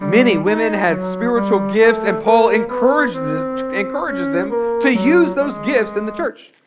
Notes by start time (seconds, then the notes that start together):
0.00 G3
0.44 D#4
0.88 F#3
1.34 G3
1.77 A3
2.24 A#3
2.67 B3
3.12 C4
4.06 C#4
4.49 A#3
4.93 F#3
5.39 G#3